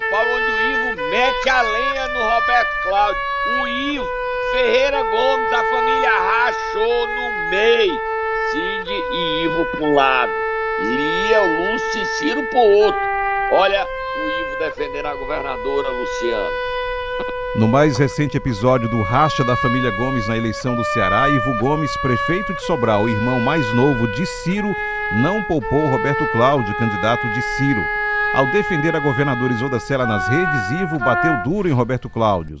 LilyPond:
\new Staff \with { instrumentName = "oboe" } { \time 4/4 \tempo 4 = 61 a'4 b'8 cis''8 d''4 cis''4 | b'4 a'2 gis'4 | a'4 b'4 a'2~ | a'4 g'4 c''4 b'4~ |
b'2. cis''4~ | cis''4 d''4 cis''4 b'4~ | b'4 gis'4 a'4 gis'4~ | gis'2~ gis'8 fis'4 f'8 | }